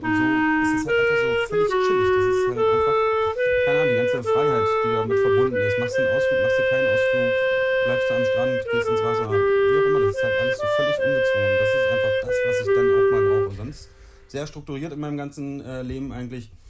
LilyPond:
\new Staff \with { instrumentName = "clarinet" } { \time 4/4 \tempo 4 = 142 dis'2 ais'4. gis'8 | fis'2 a'2 | b'2 a'2 | g'4 b'4 c''2~ |
c''1~ | c''8 ais'8 a'4 g'2 | c''4 d''4 c''2~ | c''4 b'4 g'2 | }